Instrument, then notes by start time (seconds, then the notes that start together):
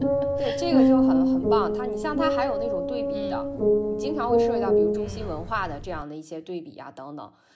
tuba
0.00 C#4
0.70 C4
1.43 G#3
2.14 C#4
3.59 G#3
4.29 A#3
4.65 G#3